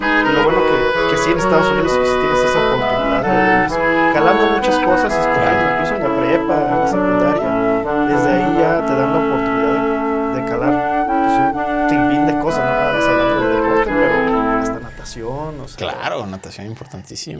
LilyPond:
<<
  \new Staff \with { instrumentName = "flute" } { \time 4/4 \tempo 4 = 130 b'2 cis''2 | dis''2 e''4 fis''4 | gis''4 fis''2 e''4~ | e''2 fis''4 d''4 |
e''4 fis''2 e''4~ | e''2. fis''4 | g''4 fis''2 e''4 | d''4 c''4 b'8 a'4. | }
  \new Staff \with { instrumentName = "oboe" } { \time 4/4 gis'8 ais'8 b'2 ais'4 | b'2. a'4 | gis'4 cis''4 b'8 fis'8 gis'4~ | gis'4 a'2.~ |
a'1~ | a'1~ | a'2. b'4~ | b'4. a'8 gis'4 e'4 | }
  \new Staff \with { instrumentName = "clarinet" } { \time 4/4 dis'4 fis'4 gis'4 fis'4~ | fis'2 b8 cis'8 dis'4 | e'2 dis'4 b4~ | b4 e'4. d'16 cis'16 d'4 |
cis'4 d'2 cis'4~ | cis'2. d'4 | e'4 d'2 b4 | e'2 d'8 c'4. | }
  \new Staff \with { instrumentName = "bassoon" } { \time 4/4 gis4 dis4 e4 fis4 | b,4 b8 a8 gis4 fis4 | e4 a4 b4 e4~ | e4 cis4 d8 e8 fis4 |
a,4 d8 e8 fis8 d8 a4~ | a2. d'4 | cis'4 d'2 gis4~ | gis4 a4 e4 a,4 | }
>>